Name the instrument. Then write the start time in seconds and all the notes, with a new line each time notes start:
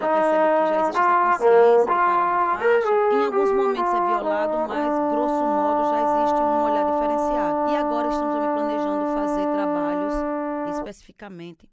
trombone
0.01 D#4
0.94 F4
1.39 A#3
1.88 F4
2.60 A#4
2.84 G#4
3.31 G4
3.76 F4
4.22 D#4
4.72 D4